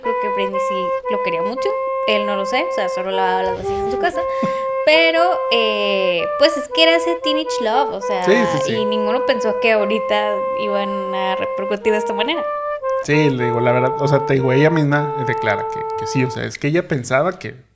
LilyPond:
\new Staff \with { instrumentName = "saxophone" } { \time 4/4 \tempo 4 = 117 b'4 c''4 b'4 c''4~ | c''2 ais'4 g'4 | c''4. b'8 c''2 | d''4 b'4 c''8 b'8 a'8 b'8 |
c''4 b'2 c''4~ | c''2. ais'4 | d''4 c''8 ais'8 a'2 | ais'4 a'2. | }